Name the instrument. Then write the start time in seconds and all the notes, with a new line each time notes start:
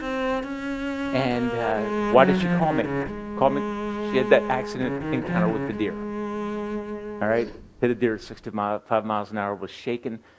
cello
0.00 C4
0.43 C#4
1.31 A#3
1.75 G#3
2.18 F#3
2.40 F3
2.62 D#3
2.84 C#3
3.06 G#3
4.83 C#3
5.00 D#3
5.27 F3
5.49 C#3
5.71 G#3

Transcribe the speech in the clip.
And uh, why did she call me? Call me. She had that accident encounter with the deer. All right, hit a deer at 65 miles an hour, was shaken,